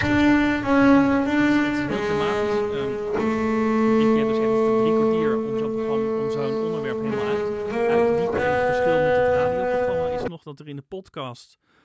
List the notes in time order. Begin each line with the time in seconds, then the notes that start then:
0.01 D4
0.63 C#4
1.26 D4
1.89 G#3
3.18 A3
7.10 G#3
7.71 A#3
8.37 B3